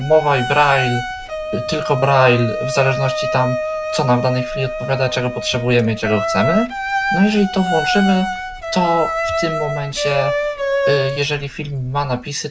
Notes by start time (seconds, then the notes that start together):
0.00 F#5
1.28 D#5
6.03 E5
6.69 G5
7.34 F#5
8.61 E5
9.95 D5
10.57 C#5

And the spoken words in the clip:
mowa i braille, y, tylko braille, w zależności tam, co nam w danej chwili odpowiada, czego potrzebujemy czego chcemy. No jeżeli to włączymy, to w tym momencie, y, jeżeli film ma napisy,